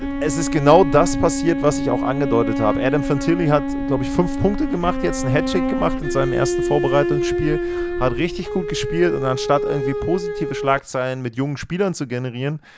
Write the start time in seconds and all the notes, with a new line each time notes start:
0.00 C#4
4.82 C4
6.02 F4
8.42 G#4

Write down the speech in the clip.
es ist genau das passiert, was ich auch angedeutet habe. Adam Fantilli hat, glaube ich, fünf Punkte gemacht, jetzt einen Headshake gemacht in seinem ersten Vorbereitungsspiel, hat richtig gut gespielt und anstatt irgendwie positive Schlagzeilen mit jungen Spielern zu generieren,